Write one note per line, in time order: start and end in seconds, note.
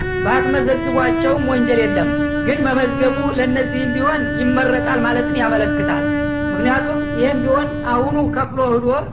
0.00 0.66 F#4
0.69 1.36 E4
1.36 2.70 D4
2.70 3.37 C#4
3.38 8.43 D4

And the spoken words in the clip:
ባትመዘግቧቸውም ወንጀል የለም ግን መመዝገቡ ለእነዚህም ቢሆን ይመረጣል ማለትን ያመለክታል። ምክንያቱም ይህም ቢሆን አሁኑ ከፍሎ ህዶ